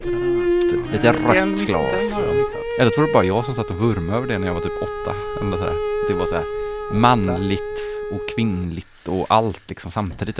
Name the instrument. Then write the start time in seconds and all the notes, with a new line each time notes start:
viola
0.03 F4
0.85 D#4
1.69 A#4
2.12 G#4
2.51 A#4
3.38 G#4